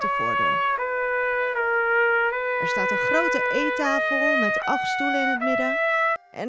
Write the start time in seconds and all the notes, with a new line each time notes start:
0.00 C#5
0.78 B4
1.55 A#4
2.31 B4
3.84 D#5
4.62 F#5
5.40 E5